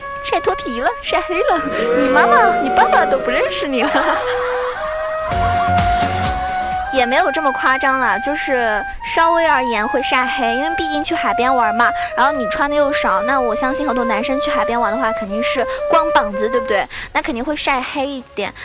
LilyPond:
\new Staff \with { instrumentName = "flute" } { \time 4/4 \tempo 4 = 114 cis''2 dis''2 | f''4 fis''4 dis''8 cis''8 dis''4 | b'4 dis''4 f''4. fis''8~ | fis''4 g''2.~ |
g''4 ais''4. gis''8 g''4~ | g''4 f''2 dis''4 | d''2 c''4 d''4 | e''4 d''8 c''8 d''4 c''4 | }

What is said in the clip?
晒脱皮了，晒黑了，你妈妈、你爸爸都不认识你了。也没有这么夸张了，就是稍微而言会晒黑，因为毕竟去海边玩嘛。然后你穿的又少，那我相信很多男生去海边玩的话，肯定是光膀子，对不对？那肯定会晒黑一点。